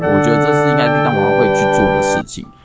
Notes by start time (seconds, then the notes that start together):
0.00 D3 A4 D5 F#5
0.85 G5
1.10 G3 D4 B4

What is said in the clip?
我觉得这是应该地藏王会去做的事情。